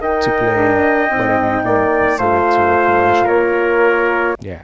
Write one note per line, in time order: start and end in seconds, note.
0.00 0.55 D#4
0.00 1.09 A#4
0.00 1.64 D#5
0.00 2.19 G5
0.55 1.09 D4
1.09 1.64 C4
1.09 2.20 D#4
1.65 2.16 A#3
1.65 2.18 D5
2.16 3.25 A3
2.16 4.35 F4
2.16 3.25 C5
2.16 3.27 F5
3.25 4.35 A#3
3.25 4.34 A#4
3.25 4.35 C#5